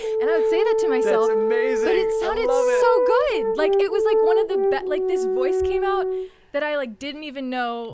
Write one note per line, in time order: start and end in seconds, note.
0.00 2.39 A4
2.39 3.29 B4
3.30 3.57 A4
3.57 3.87 G4
3.88 4.48 A4
4.48 4.78 G4
4.79 6.29 F#4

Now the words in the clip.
And I would say that to myself. That's amazing. But it sounded it. so good. Like it was like one of the best. Like this voice came out that I like didn't even know.